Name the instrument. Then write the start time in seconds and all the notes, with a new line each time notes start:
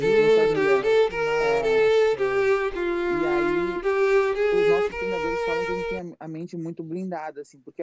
violin
0.01 A4
0.55 G4
0.82 A4
1.10 A#4
1.62 A4
2.17 G4
2.74 F4
3.82 G4
4.35 G#4
4.91 A#4